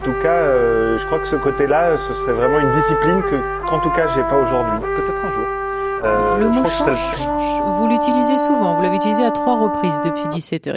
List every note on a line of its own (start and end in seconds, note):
0.01 2.41 G4
2.41 3.20 A4
3.20 3.60 G4
3.61 4.01 F4
4.01 4.81 E4
4.82 6.02 G4
6.04 6.39 F4
6.39 7.17 E4
7.17 10.37 D4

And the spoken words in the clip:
tout cas, euh, je crois que ce côté-là, ce serait vraiment une discipline que qu'en tout cas j'ai pas aujourd'hui, peut-être un jour. Euh, le mot change, vous l'utilisez souvent. Vous l'avez utilisé à trois reprises depuis 17h.